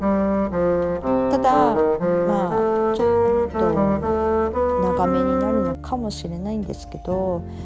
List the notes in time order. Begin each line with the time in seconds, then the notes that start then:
0.00 G3
0.50 F3
1.01 C3
1.49 D3
1.72 D#3
1.99 F3
2.48 A3
2.97 A#3
3.53 A3
3.74 G3
4.01 A3
4.52 B3
5.01 C4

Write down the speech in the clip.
ただまあちょっと長めになるのかもしれないんですけど、